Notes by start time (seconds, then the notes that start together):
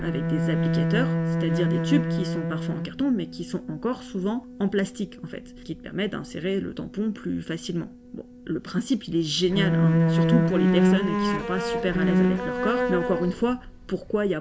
0.00 E3
2.84 B3
9.54 E3
10.49 F#3
10.96 G#3
11.39 A#3
11.94 F#3
12.36 B3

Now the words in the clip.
avec des applicateurs, c'est-à-dire des tubes qui sont parfois en carton, mais qui sont encore souvent en plastique, en fait, qui te permet d'insérer le tampon plus facilement. Bon, le principe, il est génial, hein, surtout pour les personnes qui sont pas super à l'aise avec leur corps, mais encore une fois, pourquoi il n'y a